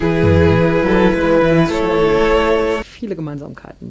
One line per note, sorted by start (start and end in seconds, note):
0.00 0.82 E3
0.00 2.81 E4
0.00 0.85 G#4
0.00 1.71 B4
0.82 1.10 F#3
0.82 1.13 A4
1.13 1.41 G#3
1.13 1.69 B4
1.41 1.69 E3
1.69 2.82 A3
1.69 2.82 A4
1.69 2.82 C#5